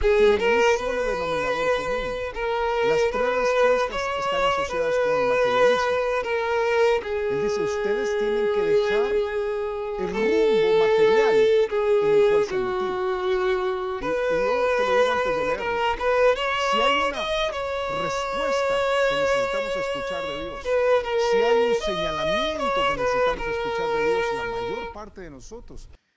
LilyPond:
\new Staff \with { instrumentName = "violin" } { \time 4/4 \tempo 4 = 77 gis'8 ais'8 b'2 ais'4 | b'4 cis''4 b'2 | ais'4 gis'2.~ | gis'4 a'2 gis'4 |
fis'2 b'2 | ais'8 b'8 cis''4 dis''8 cis''4.~ | cis''2~ cis''8 b'8 ais'4 | dis''4 cis''8 b'8 ais'2 | }